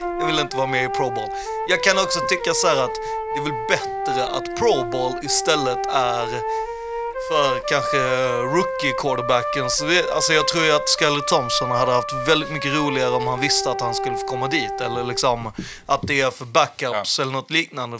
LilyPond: \new Staff \with { instrumentName = "flute" } { \time 4/4 \tempo 4 = 126 f'4 g'2 a'8 b'8 | c''4 ais'4 a'2 | g'4 f'2 g'4~ | g'4 a'4 ais'4 c''4 |
d''4 c''2 d''4~ | d''8 c''2~ c''8 d''4~ | d''2 cis''4 a'4 | g'1 | }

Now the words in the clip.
jag vill inte vara med i Pro Bowl. Jag kan också tycka så här att det är väl bättre att Pro Bowl istället är för kanske rookie quarterbacken. Så vi, alltså jag tror att Skyler Thompson hade haft väldigt mycket roligare om han visste att han skulle få komma dit. Eller liksom att det är för backups eller något liknande.